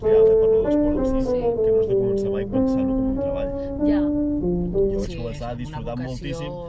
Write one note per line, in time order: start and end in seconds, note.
0.01 0.63 A3
0.63 0.95 D4
0.96 1.25 C4
1.25 1.41 B3
1.41 1.56 A#3
1.56 1.87 A3
1.87 2.50 G3
2.52 3.15 C4
3.15 3.78 C#4
3.78 4.41 D4
4.41 4.73 F3
4.73 5.04 G3